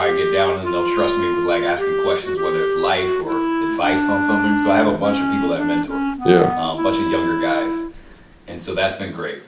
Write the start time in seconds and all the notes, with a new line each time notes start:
0.00 G4
0.62 F4
1.77 G4
2.23 F#4
2.36 G4
2.93 F#4
3.24 E4
3.81 D4
4.99 C#4
5.56 D4
5.86 C#4
6.16 B3
6.74 E4